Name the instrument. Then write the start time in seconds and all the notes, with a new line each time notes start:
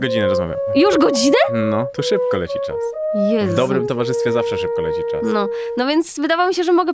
horn
0.00 C5
0.46 C#5
1.94 B4
2.45 C#5
2.70 A#4
2.93 D#5
3.42 C#5
3.68 G#4
3.93 A#4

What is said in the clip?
godzinę rozmawiam. Już godzinę? No, tu szybko leci czas. Jezu. W dobrym towarzystwie zawsze szybko leci czas. No, no więc wydawało mi się, że mogę